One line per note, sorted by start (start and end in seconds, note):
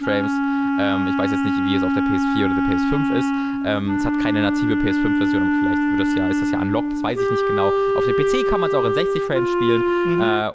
0.00 3.82 C#4
3.85 7.12 D4
7.14 9.32 G4
9.32 10.41 F4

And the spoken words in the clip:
Frames. Ähm, ich weiß jetzt nicht, wie es auf der PS4 oder der PS5 ist. Ähm, es hat keine native PS5-Version, aber vielleicht wird das ja, ist das ja unlocked, das weiß ich nicht genau. Auf dem PC kann man es auch in 60 Frames spielen. Mhm. Äh,